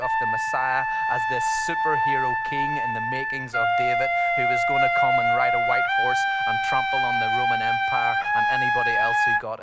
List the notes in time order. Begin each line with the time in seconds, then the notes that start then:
0.00 A5
3.53 F5
5.87 G5
8.23 G#5